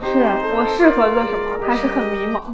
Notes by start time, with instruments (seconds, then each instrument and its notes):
0.00 tuba C4, trombone D#4, horn G4, trumpet C5
0.41 horn A4
0.78 tuba A#3, trombone F4, horn A#4, trumpet D5
1.22 tuba G#3
1.60 tuba G3, trombone G4, trumpet D#5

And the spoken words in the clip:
是我适合做什么？还是很迷茫。